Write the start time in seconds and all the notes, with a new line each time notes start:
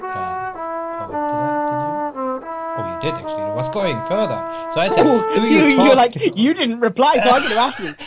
0.00 F#4
0.54 E4
1.11 D4
2.14 C4
2.42 E4
3.22 D#4
3.81 E4
4.86 A4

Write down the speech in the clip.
Uh, or did I? Did you? Oh, you did actually. It was going further. So I said, oh, "Do you?" you talk? You're like, you didn't reply, so I'm going to ask you.